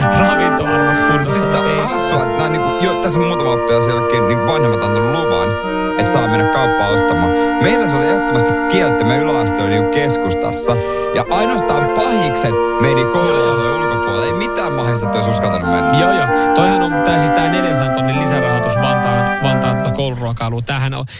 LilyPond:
<<
  \new Staff \with { instrumentName = "flute" } { \time 4/4 \tempo 4 = 96 g'4 d''4 dis''4 f''4~ | f''4 d''2.~ | d''4 dis''8 f''8 g''4 f''4~ | f''1~ |
f''4 d''4 f''2 | d''1 | dis''4 f''4 g''4 f''4 | e''4 d''2 e''4 | }
  \new Staff \with { instrumentName = "oboe" } { \time 4/4 d'4 g'4 ais'4 c''8 ais'8 | c''4 ais'2.~ | ais'1~ | ais'1~ |
ais'2 c''8 ais'8 c''4 | ais'1~ | ais'4 f'2 g'4~ | g'4 a'4 g'2 | }
  \new Staff \with { instrumentName = "clarinet" } { \time 4/4 ais8 c'8 d'4 g'4 f'4~ | f'1~ | f'4 dis'2 d'4~ | d'1~ |
d'4 g'4 f'2~ | f'1 | ais4 c'4 d'2~ | d'8 c'4 b16 a16 b4 g4 | }
  \new Staff \with { instrumentName = "bassoon" } { \time 4/4 g8 a8 ais8 a8 g4 a4~ | a4 ais2.~ | ais4 fis8 f8 dis4 ais4~ | ais1~ |
ais2 a2 | ais2. gis4 | g4 a4 ais4 b4 | c'4 f4 g4 c4 | }
>>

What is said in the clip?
ravintoarvot kunnossa? Siis No, hassua, että nää on niinku, jo, tässä on muutama oppilas, jollekin niinku vanhemmat antanut luvan, että saa mennä kauppaan ostamaan. Meillä se oli ehdottomasti kielletty, me yläaste oli niinku keskustassa. Ja ainoastaan pahikset meni koulualueen ulkopuolelle. Ei mitään mahista, olisi uskaltanut mennä. Joo, joo. Toihan on, tää siis tää 400 tonnin lisärahoitus Vantaan, Vantaan tota kouluruokailuun. Tämähän on,